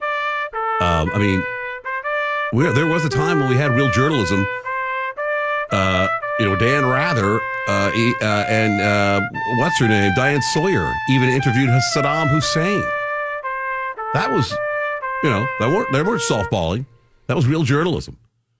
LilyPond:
\new Staff \with { instrumentName = "trumpet" } { \time 4/4 \tempo 4 = 116 d''4 a'4 b'4. c''8 | d''4 b'4 g'4 d''4 | b'4 c''4 d''4 e''4 | d''2 c''2 |
f''2 a''4 g''4 | a''2 g''8 f''8 e''4 | d''2 c''4 a'4 | d''4 c''2 ais'4 | }